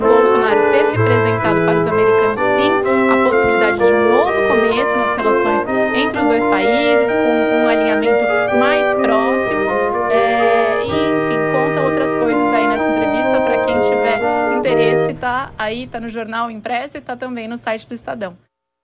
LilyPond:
<<
  \new Staff \with { instrumentName = "trumpet" } { \time 4/4 \tempo 4 = 127 a'4 b'4 c''4 b'4 | c''4 d''4 e''4 f''4 | d''4 dis''4 d''4 c''4 | dis''4 f''2 g''4~ |
g''4 f''4 g''4 dis''4~ | dis''4 d''2 dis''4~ | dis''2 f''4 g''4~ | g''4 f''2 dis''4 | }
  \new Staff \with { instrumentName = "horn" } { \time 4/4 e'8 fis'8 gis'4 a'4 gis'4 | a'4 g'2 f'4~ | f'4 ais'2 f'4 | g'8 a'8 ais'4 d''4 dis''4~ |
dis''4 d''2~ d''8 c''8 | ais'8 c''8 ais'2.~ | ais'1 | c''2 ais'8 gis'8 g'4 | }
  \new Staff \with { instrumentName = "trombone" } { \time 4/4 c'4 d'4 e'2~ | e'4 d'4 c'2 | ais4 g'4 f'4 c'8 d'8 | dis'4 d'8 f'8 ais'2~ |
ais'4. gis'8 g'2~ | g'8 f'4 g'8 gis'4 g'4~ | g'2 f'4 dis'4~ | dis'2 d'4 ais4 | }
  \new Staff \with { instrumentName = "tuba" } { \time 4/4 a2 a,4 e4 | a4 b4 c'4 a4 | ais8 a8 g8 a8 ais4 a8 ais8 | c'4 d'4 ais4 dis'4~ |
dis'4 ais4 b4 c'4 | g8 gis8 ais2 dis4~ | dis4 dis'4 d'4 dis'8 d'8 | c'8 ais8 gis4 ais4 dis4 | }
>>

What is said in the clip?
Bolsonaro ter representado para os americanos, sim, a possibilidade de um novo começo nas relações entre os dois países, com um alinhamento mais próximo. É, e, enfim, conta outras coisas aí nessa entrevista para quem tiver interesse, tá aí, tá no jornal impresso e tá também no site do Estadão.